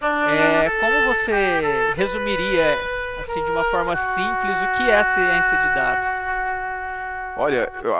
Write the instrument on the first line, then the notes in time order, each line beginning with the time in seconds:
oboe
0.01 D4
0.64 A4
1.30 G4
1.62 A4
1.97 B4
3.27 A#4
3.92 F#4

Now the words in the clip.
é, como você resumiria assim, de uma forma simples, o que é ciência de dados? Olha,